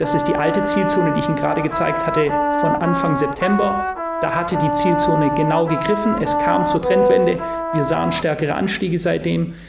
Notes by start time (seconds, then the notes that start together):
0.02 D4
1.70 E4
2.27 D4
2.81 C#4
3.40 F#4
3.96 E4
4.52 D4
5.66 E4
6.24 D4
6.81 B3
7.37 E4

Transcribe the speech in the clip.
Das ist die alte Zielzone, die ich Ihnen gerade gezeigt hatte, von Anfang September. Da hatte die Zielzone genau gegriffen. Es kam zur Trendwende. Wir sahen stärkere Anstiege seitdem.